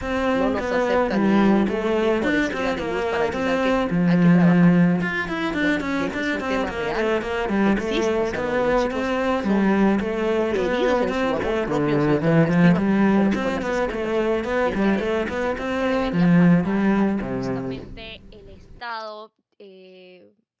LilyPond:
\new Staff \with { instrumentName = "cello" } { \time 4/4 \tempo 4 = 108 c'4 b4 g4 a4 | d'8 c'8 ais4 c'4 f4~ | f4 f'8 e'8 d'8 cis'8 d'8 c'8 | ais8 a8 ais8 g8 a4 b4 |
c'4 g4 a4 b4 | c'8 a8 d4 e8 f8 g4 | c'8 b8 a4 b8 g8 a8 b8 | c'4 f4 g4 c4 | }